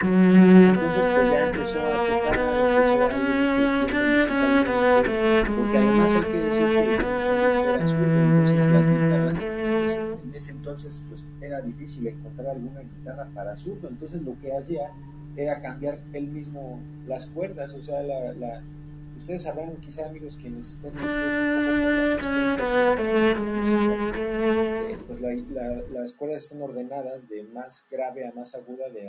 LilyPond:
\new Staff \with { instrumentName = "cello" } { \time 4/4 \tempo 4 = 77 fis4 b4 ais4 b4 | cis'4 d'8 cis'8 b8 a8 gis4 | a4 b4 e2 | a4 d2.~ |
d1~ | d1~ | d2. d'4~ | d'8 cis'8 b8 a8 gis4 a4 | }